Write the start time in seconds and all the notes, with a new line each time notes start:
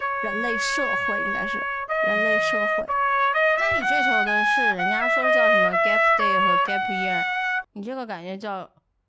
0.00 C#5
1.88 D#5
2.88 C#5
3.33 D#5
3.56 E5
3.81 F#5
4.26 G#5
4.78 F#5
5.01 E5
5.22 D#5
5.72 E5
6.18 C#5
6.67 F#5